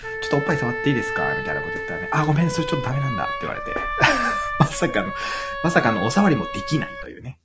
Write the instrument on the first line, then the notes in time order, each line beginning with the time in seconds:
oboe
0.02 A4
2.36 B4
2.90 C#5
3.53 D5
4.70 C#5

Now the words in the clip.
ちょっとおっぱい触っていいですか？みたいなこと言ったらね、あ、ごめん、それちょっとダメなんだって言われて。まさかの、まさかのお触りもできないというね。